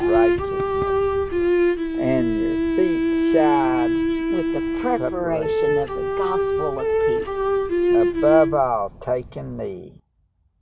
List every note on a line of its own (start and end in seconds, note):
0.00 0.38 F4
0.38 1.29 G4
1.31 1.76 F4
1.76 5.40 E4
5.41 5.87 A4
5.88 6.78 G4
6.78 7.23 A4
7.25 7.69 G4
7.69 8.14 F4
8.14 8.59 E4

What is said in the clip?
righteousness, and your feet shod With the preparation of the gospel of peace, above all taking the